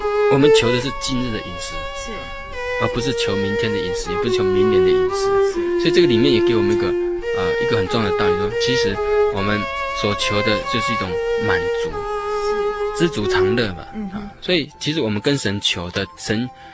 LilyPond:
\new Staff \with { instrumentName = "viola" } { \time 4/4 \tempo 4 = 141 gis'4 a'8 b'8 cis''2~ | cis''2 b'4 ais'4~ | ais'4. gis'8 fis'2 | g'4 f'2.~ |
f'4 ais'4. gis'4. | ais'4 gis'4 cis''2 | c''4 cis''4 ais'2 | gis'2. fis'4 | }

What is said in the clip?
我们求的是今日的饮食，是而不是求明天的饮食，也不是求明年的饮食。是所以这个里面也给我们一个啊、呃、一个很重要的道理说，其实我们所求的就是一种满足。是，知足常乐嘛，嗯啊，所以其实我们跟神求的，神